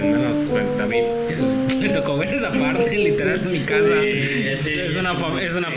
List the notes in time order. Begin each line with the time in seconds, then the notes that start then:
0.00 D4
0.49 B3
0.90 A#3
1.38 C4
1.85 C#4
2.53 C4
2.75 A#3
2.95 G#3
3.21 F#3
3.68 G#3
4.14 C#3